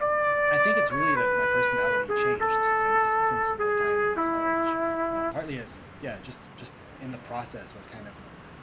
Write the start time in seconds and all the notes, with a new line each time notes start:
0.00 D5
0.90 C#5
1.15 B4
2.09 G#4
2.40 A4
3.59 G#4
4.16 E4